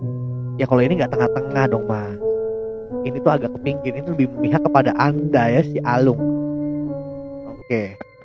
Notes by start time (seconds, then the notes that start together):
0.00 B2
0.74 B3
1.12 A3
1.48 G#3
2.19 A3
2.90 B3
3.63 C#4
4.36 D4
5.08 D3
6.17 D4
6.86 C#4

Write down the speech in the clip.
Ya kalau ini nggak tengah-tengah dong mas. Ini tuh agak ke pinggir ini lebih memihak kepada anda ya si Alung. Oke.